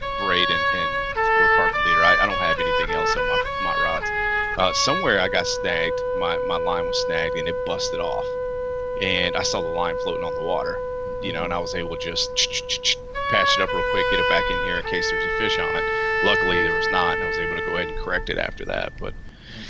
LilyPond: \new Staff \with { instrumentName = "oboe" } { \time 4/4 \tempo 4 = 105 cis''2 a'4 d''4 | cis''8 b'8 a'8 b'8 cis''4 gis'4 | cis''4 b'2.~ | b'1~ |
b'1~ | b'2. cis''4 | b'2 a'2~ | a'1 | }